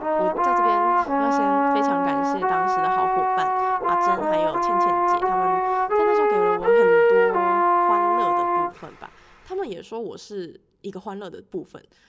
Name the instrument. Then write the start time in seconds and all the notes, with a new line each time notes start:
trombone
0.00 D#4
0.36 F4
1.06 C#4
2.41 F#4
3.83 F4
4.19 D#4
4.53 F4
5.21 F#4
5.90 G#4
6.63 A#4
7.33 F4